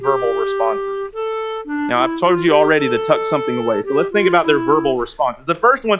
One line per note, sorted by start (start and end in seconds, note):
0.00 1.10 G4
1.12 1.65 A4
1.65 1.92 D4
1.93 2.20 E4
2.20 2.46 F4
2.46 2.74 G4
2.75 3.84 A4
3.84 4.11 G4
4.11 4.38 F4
4.39 4.94 E4